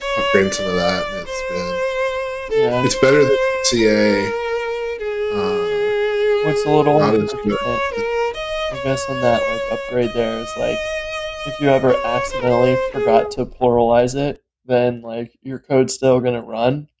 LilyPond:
\new Staff \with { instrumentName = "violin" } { \time 4/4 \tempo 4 = 144 cis''4 d''2 c''4~ | c''2 a'8 b'8 c''4~ | c''4 ais'2. | gis'1~ |
gis'2 cis''4 ais'4 | dis''4 cis''2. | dis''1~ | dis''8 cis''4 c''16 ais'16 c''4 gis'4 | }